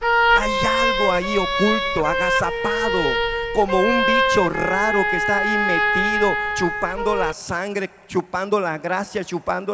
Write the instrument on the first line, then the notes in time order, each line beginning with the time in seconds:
oboe
0.01 A#4
0.40 C5
1.21 C#5
2.03 C5
2.42 A#4
3.67 C5
4.52 G#4
6.96 A#4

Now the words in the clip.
Hay algo ahí oculto, agazapado, como un bicho raro que está ahí metido, chupando la sangre, chupando la gracia, chupando